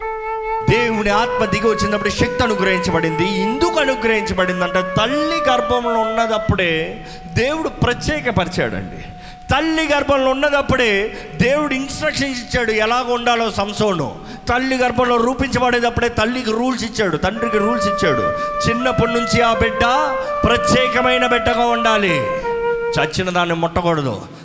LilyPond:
\new Staff \with { instrumentName = "flute" } { \time 4/4 \tempo 4 = 83 a'4. b'8 cis''4 b'4 | a'2 cis''4 d''4 | e''4 fis''2.~ | fis''1~ |
fis''1~ | fis''1 | d''2 e''4 c''4 | d''4 e''4 d''8 c''8 ais'4 | }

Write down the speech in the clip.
దేవుని ఆత్మ దిగి వచ్చినప్పుడు శక్తి అనుగ్రహించబడింది. ఎందుకు అనుగ్రహించబడింది అంటే తల్లి గర్భంలో ఉన్నదప్పుడే దేవుడు ప్రత్యేకపరిచాడండి. తల్లి గర్భంలో ఉన్నదప్పుడే దేవుడు ఇన్స్ట్రక్షన్స్ ఇచ్చాడు ఎలాగ ఉండాలో సంసోను. తల్లి గర్భంలో రూపించబడేటప్పుడే తల్లికి రూల్స్ ఇచ్చాడు తండ్రికి రూల్స్ ఇచ్చాడు. చిన్నప్పటి నుంచి ఆ బిడ్డ ప్రత్యేకమైన బిడ్డగా ఉండాలి. చచ్చిన దాన్ని ముట్టకూడదు.